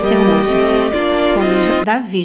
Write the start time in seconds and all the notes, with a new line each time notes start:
0.00 G3 A#3 G4 D#5
0.45 A3 C4
0.92 A#3 D4 F4 D5
1.39 C4 D#4 D#5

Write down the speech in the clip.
até hoje. Quando Davi